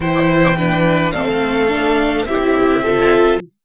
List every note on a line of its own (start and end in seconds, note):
0.00 1.12 E3
0.00 0.57 E4
0.00 0.56 C5
0.00 1.11 G5
0.56 1.14 D4
0.56 1.12 B4
1.11 2.25 A3
1.11 1.68 C4
1.11 2.27 A4
1.11 2.24 F5
1.68 2.25 D4
2.25 3.38 C4
2.25 2.85 E4
2.25 2.83 G4
2.25 3.38 E5
2.83 3.40 F4
2.83 3.39 A4